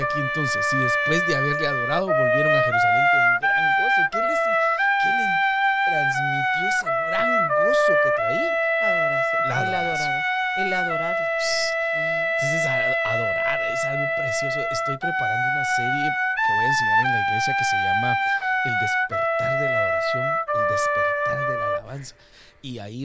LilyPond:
\new Staff \with { instrumentName = "trumpet" } { \time 4/4 \tempo 4 = 88 d''2. dis''4 | f''4 g''4 e''4 g''4~ | g''4 fis''4 e''4 d''4 | e''2 fis''2 |
e''1~ | e''2 fis''2 | a''4 g''2 fis''4 | e''2 d''2 | }